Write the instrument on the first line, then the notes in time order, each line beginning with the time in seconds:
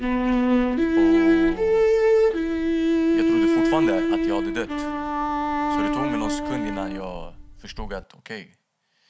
viola
0.00 B3
0.78 E4
1.56 A4
2.33 E4
4.67 D4